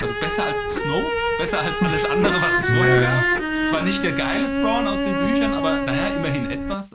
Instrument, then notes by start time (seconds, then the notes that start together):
cello
0.01 G#4
0.77 A#4
1.48 G#4
2.28 F4
2.62 F#4
3.00 F4
3.39 D#4
3.75 C#4